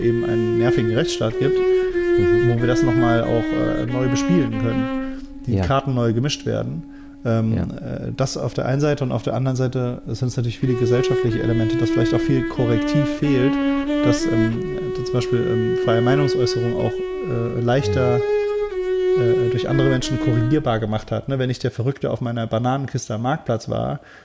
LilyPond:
\new Staff \with { instrumentName = "viola" } { \time 4/4 \tempo 4 = 93 f'2 fis'4 f'4 | e'4 dis'4 cis'4 c'4 | cis'1~ | cis'1~ |
cis'8 fis'4 e'2 d'8~ | d'8 cis'4 d'8 e'8 fis'4.~ | fis'2.~ fis'8 gis'8~ | gis'4 fis'4. e'8 dis'4 | }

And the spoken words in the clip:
eben einen nervigen Rechtsstaat gibt, mhm. wo wir das nochmal auch äh, neu bespielen können, die ja. Karten neu gemischt werden. Ähm, ja. äh, das auf der einen Seite und auf der anderen Seite sind es natürlich viele gesellschaftliche Elemente, dass vielleicht auch viel Korrektiv fehlt, dass, ähm, dass zum Beispiel ähm, freie Meinungsäußerung auch äh, leichter mhm äh, durch andere Menschen korrigierbar gemacht hat. Ne? Wenn ich der Verrückte auf meiner Bananenkiste am Marktplatz war